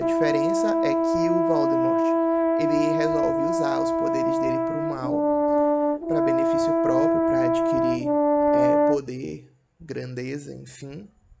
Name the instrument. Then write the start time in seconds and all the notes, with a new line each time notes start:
horn
0.00 E4
5.02 D4
6.00 E4
7.98 D4